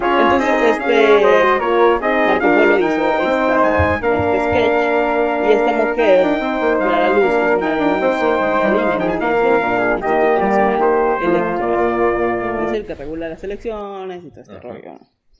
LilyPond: <<
  \new Staff \with { instrumentName = "trumpet" } { \time 4/4 \tempo 4 = 150 cis''4 dis''4 f''4 dis''4 | cis''4 dis''4 f''4 g''4~ | g''4 gis''4 f''2~ | f''2. g''4~ |
g''4 f''2 g''4~ | g''2 f''8 g''16 gis''16 f''4~ | f''4 dis''4 d''4 c''4~ | c''4 d''2. | }
  \new Staff \with { instrumentName = "flute" } { \time 4/4 gis'2~ gis'8 cis''8 c''4 | ais'4 gis'4 ais'2 | c''2 ais'2~ | ais'1 |
c''2 ais'2 | c''2~ c''8 gis'8 ais'4~ | ais'8 gis'8 g'2. | f'1 | }
  \new Staff \with { instrumentName = "horn" } { \time 4/4 f'4 dis'4 gis'4. fis'8 | f'4 dis'4 f'4 dis'4~ | dis'2 d'2~ | d'2. dis'4~ |
dis'2 d'4 dis'4~ | dis'2.~ dis'8 c'8 | d'4 ais2. | a4 ais2 a4 | }
  \new Staff \with { instrumentName = "bassoon" } { \time 4/4 cis'4 c'4 cis'4 gis4 | ais4 c'4 d'4 dis'4 | c'4 gis4 ais2~ | ais2. dis'8 d'8 |
c'8 ais8 gis4 ais4 dis'8 d'8 | c'8 ais8 gis8 g8 gis8 f8 ais4 | ais,4 dis4 g4 dis4 | f4 ais,2. | }
>>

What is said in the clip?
entonces este Marco Polo hizo esta, este sketch y esta mujer, Clara Luz, hizo una denuncia frente al INE. El INE es el Instituto Nacional Electoral. Es el que regula las elecciones y todo este rollo.